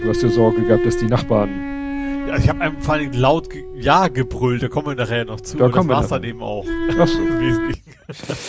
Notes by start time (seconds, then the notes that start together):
0.00 F4
1.12 C#4
3.33 F#4
6.65 E4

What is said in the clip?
Du hast ja Sorge gehabt, dass die Nachbarn ja, ich habe einem vor allem laut ge Ja gebrüllt, da kommen wir nachher noch zu. Da das war's dann eben auch. Ach so. Im Wesentlichen.